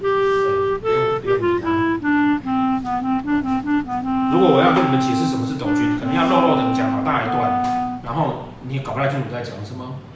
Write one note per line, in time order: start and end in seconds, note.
0.00 0.80 G4
0.81 1.21 A4
1.24 1.39 G4
1.39 1.59 F4
1.61 1.99 E4
1.99 2.39 D4
2.43 2.81 C4
2.81 3.01 B3
3.01 3.21 C4
3.23 3.41 D4
3.41 3.61 C4
3.63 3.83 D4
3.84 4.01 B3
4.01 5.61 C4
5.61 6.00 D4
6.00 7.20 C4
7.23 8.03 B3